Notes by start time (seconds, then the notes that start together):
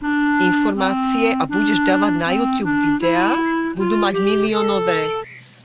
0.01 D4
0.74 C4
1.48 D4
2.25 C4
2.62 D4
2.99 E4
3.76 F4
4.11 G4
4.51 A4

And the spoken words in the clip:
informácie a budeš dávať na YouTube videá, budú mať miliónové